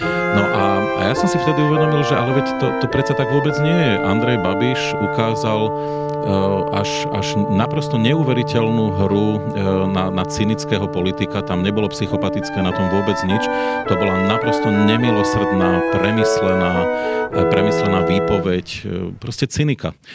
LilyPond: <<
  \new Staff \with { instrumentName = "trumpet" } { \time 4/4 \tempo 4 = 104 f''4 g''4 a''4 g''4~ | g''4 a''4 f''2~ | f''4 fis''2.~ | fis''1~ |
fis''1~ | fis''4. g''8 a''4 g''4 | e''4 fis''4 a''4 gis''4 | fis''2 e''2 | }
  \new Staff \with { instrumentName = "horn" } { \time 4/4 c''2. d''4 | c''8 ais'8 a'2.~ | a'1~ | a'1~ |
a'1~ | a'2. b'4 | a'2 b'2 | cis''4 b'8 a'8 gis'2 | }
  \new Staff \with { instrumentName = "trombone" } { \time 4/4 gis'4 g'4 f'2 | e'2 d'2~ | d'1~ | d'1~ |
d'1~ | d'2 e'4 d'4 | e'4 d'8 e'8 fis'4. e'8~ | e'4 dis'4 b2 | }
  \new Staff \with { instrumentName = "tuba" } { \time 4/4 f4 e'4 f'4 ais4 | c'4 cis'4 d'2 | d1~ | d1~ |
d1~ | d4 d'4 cis'4 b4 | cis'4 d'4 dis'4 e'4 | a4 b4 e2 | }
>>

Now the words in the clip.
No a, a ja som si vtedy uvedomil, že ale veď to, to predsa tak vôbec nie je. Andrej Babiš ukázal až, až naprosto neuveriteľnú hru eh, na, na cynického politika. Tam nebolo psychopatické na tom vôbec nič. To bola naprosto nemilosrdná, premyslená, eh, premyslená výpoveď, proste cynika.